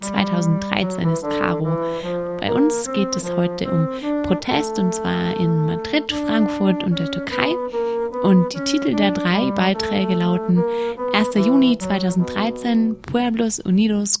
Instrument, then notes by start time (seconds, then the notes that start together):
bassoon
0.00 G3
0.80 F#3
1.02 E3
1.21 D3
1.63 E3
2.02 F3
2.46 A#3
2.84 C4
3.22 F3
3.63 C4
4.01 D4
4.47 A3
6.08 D4
6.89 C#4
7.28 B3
7.71 A#3
8.10 B3
8.53 C#4
8.90 D4
9.30 G3
9.72 A3
10.54 A#3
10.96 B3
11.33 E3
11.79 F#3
12.15 B2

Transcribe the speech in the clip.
2013 ist Caro. Bei uns geht es heute um Protest und zwar in Madrid, Frankfurt und der Türkei. Und die Titel der drei Beiträge lauten 1. Juni 2013 Pueblos Unidos